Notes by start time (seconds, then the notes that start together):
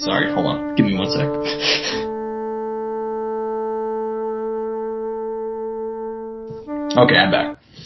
0.00 D4
0.92 D3
1.86 A3
6.65 D4